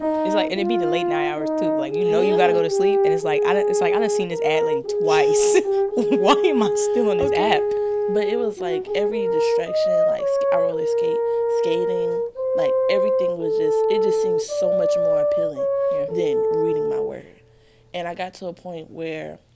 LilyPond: \new Staff \with { instrumentName = "horn" } { \time 4/4 \tempo 4 = 112 dis'4 f'4. dis'4 gis'8~ | gis'4 g'4 gis'2 | ais'4 gis'4. g'8 gis'4~ | gis'1 |
fis'8 gis'8 ais'4 dis''4 cis''4 | ais'2. c''4~ | c''4 a'2 d''4~ | d''4 cis''4 a'2 | }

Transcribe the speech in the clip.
It's like, and it'd be the late night hours too. Like you know, you gotta go to sleep, and it's like I, done, it's like I done seen this ad lady twice. Why am I still on this app? But it was like every distraction, like I roller skate, skating, like everything was just, it just seemed so much more appealing Yeah. than reading my word. And I got to a point where